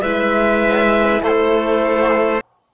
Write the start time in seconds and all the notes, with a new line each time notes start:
0.00 G#3 E4 B4 E5
1.22 A3 A4 C5